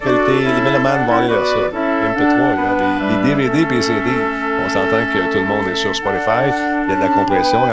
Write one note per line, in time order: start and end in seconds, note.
0.00 0.41 D4
0.00 0.42 F#4
0.00 1.27 A4
0.00 0.42 D5
0.41 0.84 C#4
0.41 0.85 E4
0.41 0.86 E5
0.84 1.06 D4
0.84 1.07 D4
0.84 1.29 F#5
1.07 1.28 C#4
1.07 1.27 E4
1.27 1.71 B3
1.27 1.70 F#4
1.27 1.70 B4
1.27 1.72 D5
1.70 2.15 C#4
1.70 2.13 E4
1.70 2.56 A4
1.70 2.15 E5
2.14 3.42 D4
2.14 2.55 D4
2.14 2.99 F#5
2.55 2.98 B3
2.55 3.40 B4
2.99 3.42 G3
2.99 5.99 E5
3.40 6.01 A3
3.40 5.99 C#4
3.40 7.26 A4
5.99 7.70 D4
5.99 6.86 D4
5.99 6.85 F#5
6.86 7.28 C#4
6.86 7.28 A5
7.28 7.70 B3
7.28 7.70 B4
7.28 7.70 G5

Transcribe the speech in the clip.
qualité, les mélomanes vont aller vers ça. Les MP3, regarde, les, les DVD et les CD, on s'entend que tout le monde est sur Spotify, il y a de la compression. Il y